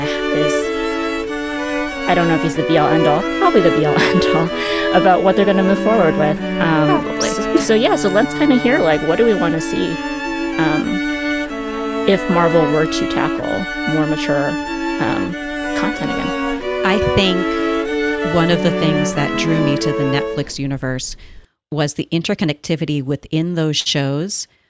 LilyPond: <<
  \new Staff \with { instrumentName = "violin" } { \time 4/4 \tempo 4 = 94 d''4 e''4 fis''2 | d''4 e''4 cis''4 d''4 | cis''2 d''4 e''4 | fis''2. a''4~ |
a''8 g''8 fis''4 e''2~ | e''4 fis''4 a''2 | fis''2 d''4 e''4 | fis''8 e''8 d''4 e''8 d''8 cis''4 | }
  \new Staff \with { instrumentName = "violin" } { \time 4/4 a'2~ a'8 b'8 cis''4 | b'4. a'4. gis'4 | a'1~ | a'1~ |
a'1~ | a'1~ | a'8 b'8 cis''4 b'4 a'4~ | a'2 e'2 | }
  \new Staff \with { instrumentName = "viola" } { \time 4/4 fis'4 e'4 d'4 cis'4 | fis'4 e'4 fis'4 b16 e'8.~ | e'2 d'4. cis'8 | d'2. e'8 d'8 |
e'4 d'4 cis'4 d'4 | e'4 d'2 e'4 | d'4 cis'4 fis'4 e'4 | d'2 b4 a4 | }
  \new Staff \with { instrumentName = "cello" } { \time 4/4 d'4 cis'4 d'4 ais4 | b4 cis'4 d'4 e'4 | a4 g4 fis8 d8 a4 | d2 d'4 cis'4~ |
cis'4 d'4 a4 b4 | cis'4 d'2 cis'4 | d'4 ais4 b4 cis'4 | d'4 fis4 gis4 a4 | }
>>